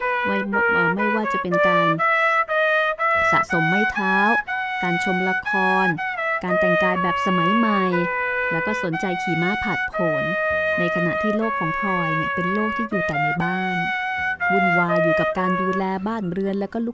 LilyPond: \new Staff \with { instrumentName = "trumpet" } { \time 4/4 \tempo 4 = 121 b'4 ais'4 b'8 cis''8 d''4 | e''4 dis''4 e''4 fis''4 | gis''4 fis''2 gis''4 | fis''8 e''8 dis''4 cis''2 |
b'2 fis''2 | dis''2. cis''4~ | cis''2 dis''8 f''8 fis''4~ | fis''4 f''4 dis''4 cis''4 | }